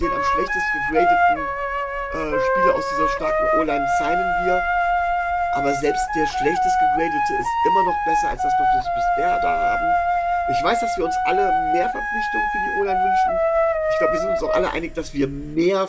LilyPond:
\new Staff \with { instrumentName = "flute" } { \time 4/4 \tempo 4 = 131 cis''4 gis''4 f''4 cis''4~ | cis''4 c''4 cis''4 dis''4 | f''1~ | f''8. fis''8 gis''8 fis''16 gis''16 fis''4 gis''8.~ |
gis''16 ais''4 gis''4 fis''4 f''8.~ | f''1 | fis''2 gis''2 | fis''4 e''4 dis''4 e''8 dis''8 | }